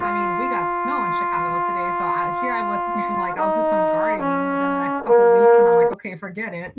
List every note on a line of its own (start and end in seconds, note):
0.00 3.37 F4
3.37 4.19 D#4
4.19 5.03 C#4
5.07 5.92 A#3